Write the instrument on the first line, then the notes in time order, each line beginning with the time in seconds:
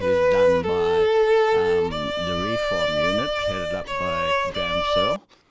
violin
0.00 B4
0.62 A4
1.91 D5
3.87 C#5
4.54 D5